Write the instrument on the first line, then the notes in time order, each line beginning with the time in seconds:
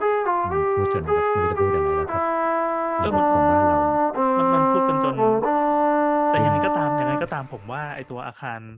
trombone
0.00 G#4
0.25 F4
0.50 G4
1.07 G#4
1.55 G4
2.08 E4
3.10 D4
4.14 C4
5.16 A3
5.44 D4